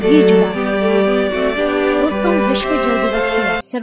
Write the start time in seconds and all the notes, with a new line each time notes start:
0.00 F#3 A3 A4 D5
0.51 G3 B3 G4
0.80 A3
1.04 B3
1.29 A3 C4 F#4
1.55 B3 D4 G4
2.09 G3 G4 B4
2.60 C4 C5 E5
3.09 A3 A4 F5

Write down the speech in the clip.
भी जुड़ा है। दोस्तों विश्व जल दिवस के अवसर